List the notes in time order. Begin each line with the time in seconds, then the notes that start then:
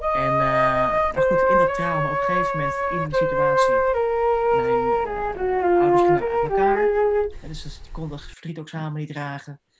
0.00 D#5
1.15 C5
1.67 C#5
3.12 C5
3.93 A#4
5.05 G#4
5.35 F#4
5.62 F4
6.20 A#4
6.49 G4
6.75 G#4